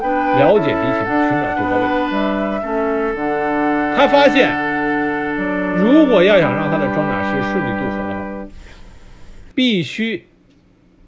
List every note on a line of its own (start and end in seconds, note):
0.00 0.53 B3
0.00 0.52 D4
0.00 0.54 B4
0.00 0.52 G5
0.52 1.07 C#4
0.52 1.04 E4
0.52 1.56 A4
0.52 1.04 E5
1.04 2.61 D4
1.04 1.59 D4
1.04 2.08 F#5
1.56 2.10 B3
1.56 2.60 B4
2.10 2.62 G3
2.10 3.15 E5
2.61 3.14 A3
2.61 3.14 C#4
2.61 6.40 A4
3.14 5.36 D3
3.14 8.51 D4
3.14 5.36 F#5
5.36 6.40 F#3
5.36 6.40 D5
6.40 8.49 G3
6.40 8.49 G4
6.40 8.49 B4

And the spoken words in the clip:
了解敌情，寻找渡河位置。他发现，如果要想让他的装甲师顺利渡河的话，必须